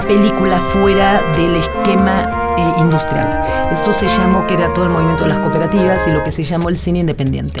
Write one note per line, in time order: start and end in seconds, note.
0.00 1.15 C4
0.00 1.71 G4
0.00 2.33 C5
0.00 1.72 E5
1.15 1.72 A#3
1.72 2.29 A3
1.72 2.29 C4
1.72 2.86 F5
2.29 2.86 A#3
2.29 2.87 F4
2.29 3.45 A#4
2.89 4.03 D#4
2.89 3.16 D#4
2.89 4.03 G5
3.16 3.45 D4
3.45 3.74 C4
3.45 4.58 C5
3.74 4.02 A#3
4.03 4.60 A3
4.03 5.18 F4
4.03 4.31 F5
4.32 4.60 D#5
4.58 4.88 A#3
4.58 5.72 A#4
4.58 5.17 C#5
4.88 5.16 G#3
5.16 5.73 G3
5.16 6.32 D#4
5.16 5.75 D#5
5.73 6.30 G#3
5.73 6.34 G#4
5.73 6.32 C5